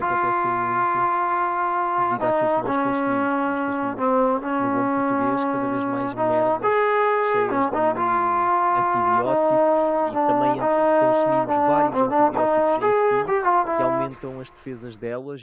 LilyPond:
\new Staff \with { instrumentName = "trombone" } { \time 4/4 \tempo 4 = 136 f'1~ | f'4 dis'4 cis'2~ | cis'4 c'4 cis'2~ | cis'2 dis'4 gis'4~ |
gis'4 cis'8 dis'8 f'2~ | f'4 dis'2 d'4 | dis'2 d'4 c'8 d'8 | dis'4 gis'4 g'8 f'8 e'4 | }